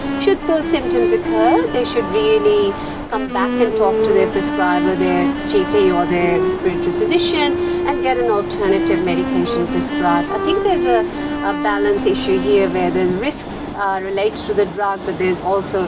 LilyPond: \new Staff \with { instrumentName = "viola" } { \time 4/4 \tempo 4 = 146 cis'4 d'8 e'8 f'4 e'4 | d'2.~ d'8 c'8 | b4 a4. d'4. | cis'4 d'2 fis'4 |
f'1~ | f'4 e'4 c'4 ais8 c'8 | d'4 g'4 f'4 d'4~ | d'4 c'2. | }